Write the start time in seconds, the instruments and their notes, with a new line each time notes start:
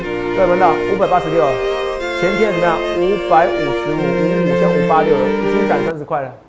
0.00 cello A#2, viola D4, violin F4 A#4
1.00 cello A#3, viola G4, violin C5 D#5
1.99 cello A3, viola F4, violin F5
2.50 violin D#5
2.98 cello A#3, violin D5
3.48 violin A#4
3.97 cello F3, violin C5
4.48 violin A4
4.70 viola D#4
4.91 cello G3, viola D4, violin A#4
5.42 violin G4
5.70 violin F4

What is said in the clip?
热门到五百八十六了，前天怎么样？五百五十五，五五像五八六了，已经涨三十块了。